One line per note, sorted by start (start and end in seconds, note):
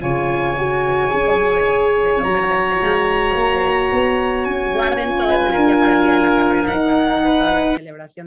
0.00 1.13 C#3
0.00 0.56 F4
0.00 5.28 C#5
0.00 2.22 G#5
0.58 1.10 F#4
1.10 2.24 C#4
1.10 2.21 G#4
2.22 2.80 F#3
2.22 5.02 F#4
2.22 4.44 A#5
2.81 3.34 G#3
3.34 3.90 A#3
3.91 4.46 B3
4.44 5.55 C#4
4.44 6.66 G#5
5.02 6.66 F4
5.28 5.52 B4
5.52 6.66 D4
5.52 7.19 A#4
6.66 7.77 D#4
6.66 7.77 F#5
7.24 7.77 B4